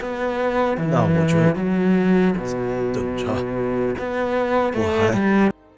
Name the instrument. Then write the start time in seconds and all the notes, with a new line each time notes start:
cello
0.00 B3
0.77 E3
1.55 F#3
2.37 B2
3.98 B3
4.73 A3
5.13 G3